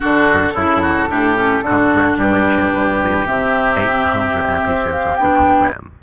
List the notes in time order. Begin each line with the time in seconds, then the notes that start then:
0.00 D3 D4 F#4 A4
0.53 C#3 E4
0.81 F#4
1.08 A2 D4 G4
1.35 C#4
1.61 D3 D4 F#4
2.16 G3 G4 B4
2.74 G2
3.25 C3 C4 E5
4.64 C4
4.91 F5
5.15 B3 D4 G5